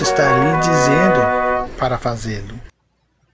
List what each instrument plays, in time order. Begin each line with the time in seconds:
0.00 cello A#3, trombone F#4, flute C#5, trumpet C#5
0.52 cello B3, trumpet B4, flute D#5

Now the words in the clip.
está ali dizendo para fazê-lo.